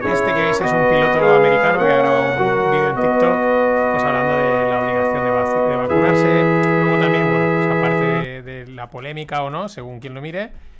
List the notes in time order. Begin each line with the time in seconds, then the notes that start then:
0.00 C#4 E4 G#4 C#5
0.34 A#4
0.59 B3 F#4 B4 D#5
1.18 G#3 G#4 F5
1.77 A#3 C#4 C#5 F#5
2.36 F#3 F#4 A#4
2.95 B3 B4 D#5
5.88 E3 G#4 E5